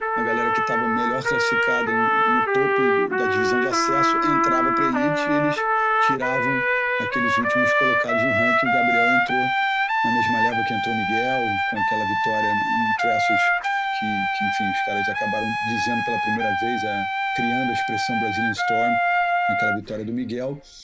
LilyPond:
\new Staff \with { instrumentName = "trumpet" } { \time 4/4 \tempo 4 = 97 a'2 ais'4 a'4 | g'4 fis'4 e'2 | d'4 a'4 b'4. cis''8 | d''4 e''4 f''4 g''4 |
a''4 g''2 a''4~ | a''4 f''4 g''2~ | g''8 gis''2 g''4.~ | g''2 f''2 | }